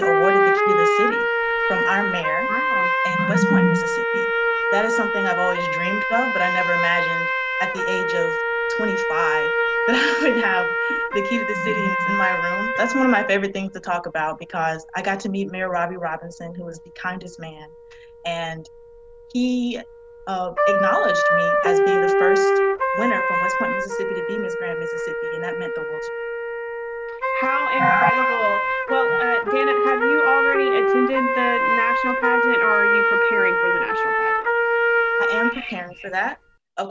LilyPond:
\new Staff \with { instrumentName = "trumpet" } { \time 4/4 \tempo 4 = 54 g'8 gis'8 ais'4 c''4 ais'4~ | ais'4 c''2 ais'4~ | ais'2 c''2 | ais'1~ |
ais'2~ ais'8 d''4 g'8~ | g'8 c''4 ais'2~ ais'8~ | ais'8 c''4. ais'8 gis'8 ais'8 g'8 | c''4 ais'4. a'8 ais'4 | }